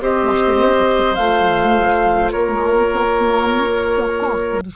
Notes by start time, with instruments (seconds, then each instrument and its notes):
0.00 bassoon C4, clarinet G4, oboe C5, flute D#5
1.14 bassoon A3, clarinet F4, flute F5
2.31 bassoon A#3, oboe A#4, flute C#5